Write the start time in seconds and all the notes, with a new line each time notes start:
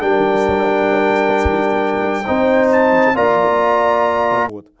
0.00 G3 D4 A#4 G5
2.25 C4 D#4 C5
2.72 A5
3.14 A#3 F4 D5 A#5